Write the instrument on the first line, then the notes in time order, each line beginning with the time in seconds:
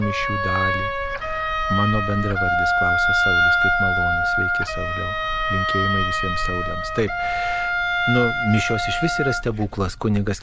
oboe
0.00 C#5
1.20 D#5
2.34 F5
4.66 D#5
7.06 F5